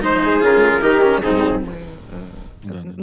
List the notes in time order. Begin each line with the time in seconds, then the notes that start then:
0.00 G#3 D#4 C5
0.22 G#4
0.40 C#3 F4 A#4
0.81 D#3 D#4 G4
1.01 C#4
1.22 G#2 C4 D#4 G#4